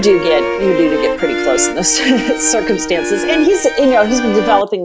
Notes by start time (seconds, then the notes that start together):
0.00 A#3 F4 A#4 C#5
0.59 C4 D#4 C5
0.86 A4
1.17 D4 F4 A#4 F5
1.74 D#4 G5
2.90 D4 F4 G#5
3.47 D#4 G5
3.78 C5
4.06 B3 D4 D5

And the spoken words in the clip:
do get you do to get pretty close in those circumstances and he's you know he's been developing